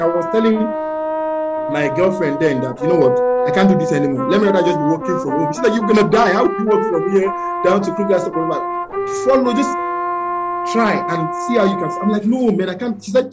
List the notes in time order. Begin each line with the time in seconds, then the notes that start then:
0.00 E4
0.54 D#4
2.77 B3
4.15 C4
4.43 D4
4.99 C4
5.28 D4
5.55 E4
5.80 F4
6.11 G4
6.67 A4
6.92 G4
7.24 F4
7.79 E4
8.32 F4
8.92 G4
9.44 F4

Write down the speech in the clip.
I was telling my girlfriend then that you know what, I can't do this anymore. Let me rather just be working from home. She's like, you're gonna die. How would you walk from here down to Kruger or whatever? Follow, just try and see how you can. I'm like, no, man, I can't. She said,